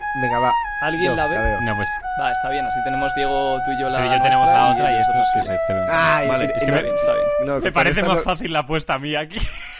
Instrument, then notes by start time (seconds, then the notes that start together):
flute
0.00 G#5
0.29 A#5
0.63 G#5
2.01 F#5
4.06 G5
4.74 F#5
5.45 E5
6.81 D5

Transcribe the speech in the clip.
Venga, va. ¿Alguien Yo la ve? veo. No, pues. Va, está bien. Así tenemos Diego, tú y yo la Pero yo tenemos nuestra la otra y dos estos que se ceben. Ay, Vale, y- es y que no- Está bien, está bien. no, Me parece más fácil la apuesta a mí aquí.